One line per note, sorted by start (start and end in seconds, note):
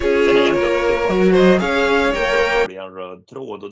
0.00 0.56 C#4
0.00 1.05 F4
0.00 0.54 G#4
0.00 1.31 C#5
0.54 1.09 A#3
0.54 1.32 A#4
1.09 1.60 F#3
1.09 1.58 F#4
1.32 1.58 C5
1.32 1.59 D#5
1.58 2.14 C#4
1.58 2.12 G#4
1.58 2.66 C#5
1.58 2.13 F5
2.14 2.66 A#3
2.14 2.66 A#4
2.14 2.66 G5